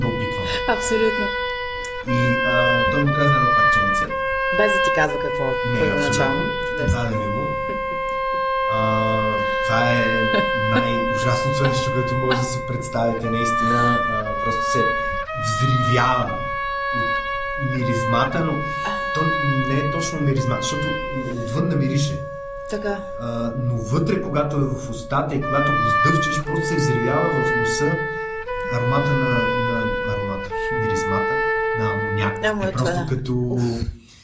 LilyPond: \new Staff \with { instrumentName = "oboe" } { \time 4/4 \tempo 4 = 59 b'2 c''4 d''4 | c''4 b'2 c''4~ | c''1~ | c''4 d''4 cis''4 dis''4 |
cis''4. c''8 cis''2 | c''4 cis''2.~ | cis''4 d''4 a'2 | b'2 a'2 | }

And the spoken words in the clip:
да опитвам. Абсолютно. И а, той му отряза едно парченце без да ти казва какво е Не, първоначално. Даде ми го. А, това е най-ужасното нещо, което може да си представите. Наистина, а, просто се взривява от миризмата, но то не е точно миризма, защото отвън не мирише. Така. А, но вътре, когато е в устата и когато го сдъвчеш, просто се взривява в носа аромата на, на аромата, миризмата на амоняк. Да, е, е просто да. като